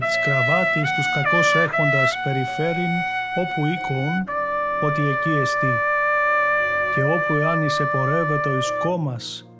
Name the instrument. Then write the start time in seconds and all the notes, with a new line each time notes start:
trumpet
0.01 E5
0.84 F#5
1.24 D5
1.72 E5
2.11 F#5
4.27 D5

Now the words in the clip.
της κραβάτης τους κακός έχοντας περιφέρειν όπου οίκον ότι εκεί εστί. Και όπου εάν εισεπορεύεται εις κόμμας